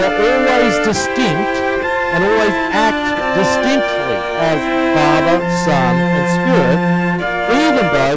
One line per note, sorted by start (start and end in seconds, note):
0.00 0.90 D4
0.00 0.90 A4
0.00 0.92 D5
0.00 0.90 F5
0.90 1.80 E4
0.90 1.80 G4
0.90 2.72 C5
0.90 1.82 G5
1.82 2.26 F4
1.82 4.49 F4
1.82 3.60 A5
2.27 2.72 E4
2.72 3.17 D4
2.72 4.49 D5
3.19 3.64 C4
3.60 4.51 A#3
3.60 5.39 G5
4.49 5.40 C4
4.49 5.37 E4
4.49 7.18 C5
5.37 7.20 F3
5.37 8.06 F4
5.37 7.19 A5
7.18 8.07 A#3
7.18 8.07 D5
7.18 8.07 F5